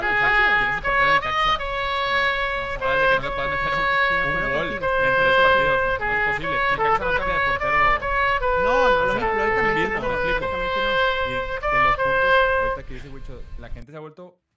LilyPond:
\new Staff \with { instrumentName = "oboe" } { \time 4/4 \tempo 4 = 150 gis'2 cis''4 dis''4 | cis''2. c''4 | cis''1 | c''2. gis'4 |
cis''4 a'8 b'8 cis''4 d''4 | cis''4 b'2 a'4~ | a'4 b'4 c''2~ | c''4 d''4 c''2 | }